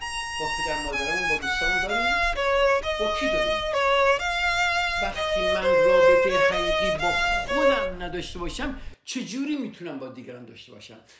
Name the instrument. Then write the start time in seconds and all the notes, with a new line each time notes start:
violin
0.00 A#5
0.92 G#5
1.42 F#5
1.89 F5
2.35 C#5
2.83 D#5
3.73 C#5
4.19 F5
5.15 D#5
5.62 C5
6.29 C#5
6.51 D#5
6.99 F5
7.47 C#5